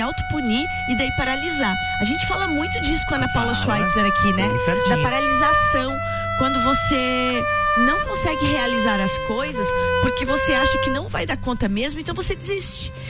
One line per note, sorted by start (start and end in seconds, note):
0.00 3.66 F#5
3.67 4.39 D5
4.39 5.09 B4
5.09 5.82 D5
5.87 7.33 E5
7.33 8.05 D5
8.05 9.52 C5
9.53 10.25 B4
10.25 10.99 C5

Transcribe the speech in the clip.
autopunir e daí paralisar. A gente fala muito disso com a Ana Paula Schweitzer aqui, né? Da paralisação. Quando você não consegue realizar as coisas porque você acha que não vai dar conta mesmo, então você desiste.